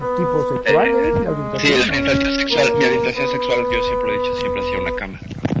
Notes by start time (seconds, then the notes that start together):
0.00 B3
0.65 A#3
1.25 G#3
1.87 C#4
2.49 A#3
3.14 B3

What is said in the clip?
¿Tipo sexual es la Sí, orientación? la orientación sexual, mi orientación sexual, yo siempre lo he dicho, siempre hacia una cama.